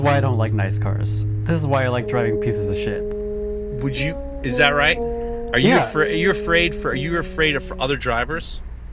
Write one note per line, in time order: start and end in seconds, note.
0.00 1.97 G#2
1.99 3.96 G#3
3.96 4.45 C#4
4.49 4.94 B3
4.94 5.91 A#3
5.91 6.89 G#3
6.90 7.89 F#3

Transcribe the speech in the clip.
why I don't like nice cars. This is why I like driving pieces of shit. Would you? Is that right? Are you Yeah. afraid? Are you afraid for? Are you afraid of for other drivers?